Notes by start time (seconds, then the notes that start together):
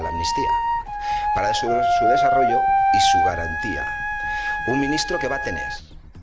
0.00 A#5
0.86 G#5
1.67 F5
2.48 G5
3.30 G#5